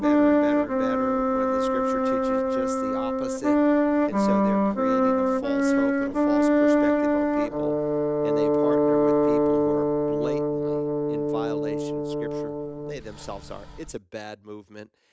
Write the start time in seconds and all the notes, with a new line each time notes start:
0.00 D4
0.67 C4
3.42 D4
4.11 G3
4.74 C4
5.41 C#4
6.13 D4
7.50 D3